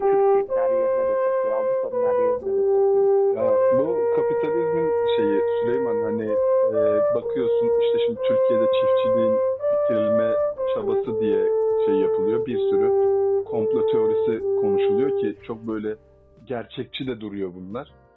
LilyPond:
\new Staff \with { instrumentName = "horn" } { \time 4/4 \tempo 4 = 125 g'4 c''2. | b'4 g'2 c''4 | ais'1~ | ais'4 c''4 d''4 ais'4~ |
ais'4 c''2. | d''2 c''8 g'8 a'4~ | a'2 g'2 | a'2 g'2 | }